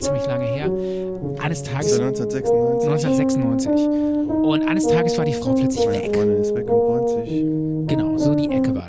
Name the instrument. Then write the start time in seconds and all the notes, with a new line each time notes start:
tuba
0.02 C#4
0.62 F#3
1.21 C#3
1.81 G#3
2.44 A#3
3.04 C4
3.65 D4
4.29 D#4
4.83 A#3
5.44 C4
5.76 A#3
6.04 G#3
6.67 A#3
7.26 D#3
7.87 D#4
8.19 D4
8.48 C4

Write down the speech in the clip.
ziemlich lange her. Eines Tages, der 1996? 1996. Und eines Tages war die Frau plötzlich Meine weg. Freundin ist weg und bräunt sich. Genau, so die Ecke war